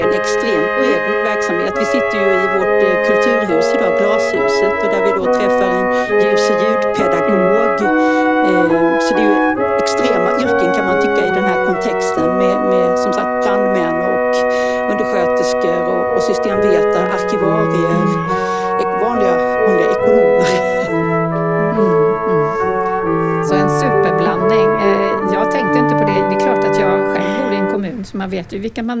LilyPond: <<
  \new Staff \with { instrumentName = "trumpet" } { \time 4/4 \tempo 4 = 69 dis''2 e''4 dis''4 | e''2 dis''2 | e''4 fis''4 gis''4 e''4 | fis''4. e''8 dis''2~ |
dis''1 | cis''2 dis''4 e''4~ | e''8 d''8 cis''2 d''4 | cis''4 d''4 b'2 | }
  \new Staff \with { instrumentName = "horn" } { \time 4/4 c''2 cis''4 c''4 | cis''4 gis'8 ais'8 b'4 c''4 | cis''4 b'2 cis''4~ | cis''4 b'8 ais'8 b'2~ |
b'1~ | b'4 ais'4 b'2 | a'8 gis'8 a'2.~ | a'2 g'2 | }
  \new Staff \with { instrumentName = "trombone" } { \time 4/4 gis'1~ | gis'4 e'4 fis'4 gis'4~ | gis'4 fis'4 e'8 fis'8 gis'4 | cis'4 fis'2.~ |
fis'2. gis'4~ | gis'4 fis'2 b4 | e'2 fis'8 g'8 fis'4 | e'4 d'2. | }
  \new Staff \with { instrumentName = "tuba" } { \time 4/4 gis2 cis'4 gis4 | ais4 cis'4 b4 gis4 | cis'4 dis'4 e'8 dis'8 cis'8 b8 | ais8 gis8 fis4 b2~ |
b2~ b8 ais8 gis8 fis8 | e4 fis4 b8 a8 gis8 fis8 | e4 a4 fis8 e8 d8 g8 | a8 g8 fis8 d8 g2 | }
>>